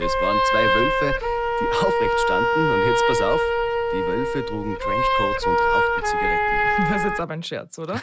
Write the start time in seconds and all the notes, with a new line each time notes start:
0.00 C5
1.21 A#4
4.79 C5
5.42 A#4
6.01 G#4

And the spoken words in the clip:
Es waren zwei Wölfe, die aufrecht standen und jetzt pass auf, die Wölfe trugen Trenchcoats und rauchten Zigaretten. Das ist jetzt aber ein Scherz, oder?